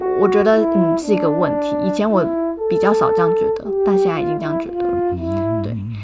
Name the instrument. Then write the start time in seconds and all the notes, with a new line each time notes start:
horn
0.00 F#4
0.52 E4
1.02 D4
2.09 E4
2.57 A4
3.63 G4
4.14 F4
4.39 E4
4.66 F4
5.17 E4